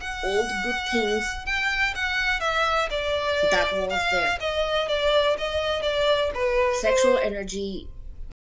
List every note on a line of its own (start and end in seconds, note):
0.00 1.45 F#5
1.45 1.94 G5
1.95 2.40 F#5
2.40 2.89 E5
2.90 3.87 D5
3.89 4.38 F5
4.40 4.88 D#5
4.88 5.37 D5
5.37 5.82 D#5
5.82 6.31 D5
6.34 6.83 B4
6.83 7.32 C5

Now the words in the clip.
all the good things that was there. Sexual energy